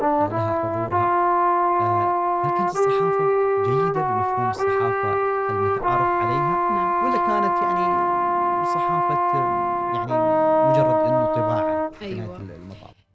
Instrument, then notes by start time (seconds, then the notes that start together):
trombone
0.00 D4
0.30 E4
0.90 F4
2.74 G4
3.94 F#4
4.58 G4
5.82 F4
10.08 D#4